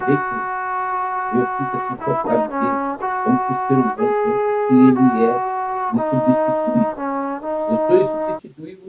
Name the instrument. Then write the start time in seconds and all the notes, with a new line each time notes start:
trombone
0.00 F#4
2.00 E4
2.26 D#4
2.49 C#4
3.01 F#4
3.97 G#4
4.95 F#4
5.97 D#4
6.96 C#4
7.41 D#4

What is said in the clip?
jeito nenhum. Eu fico assim chocado de ver como que o ser humano pensa que ele é insubstituível. Eu sou insubstituível